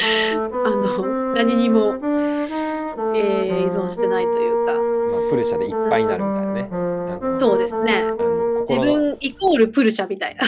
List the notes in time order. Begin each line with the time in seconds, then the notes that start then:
0.00 A3
0.50 B3
1.00 C4
2.00 D4
2.49 D#4
2.96 A3
3.48 F3
3.96 A#3
5.69 A3
6.17 G3
6.70 F3
7.19 C4
7.43 A#3
7.69 A3
8.16 A#3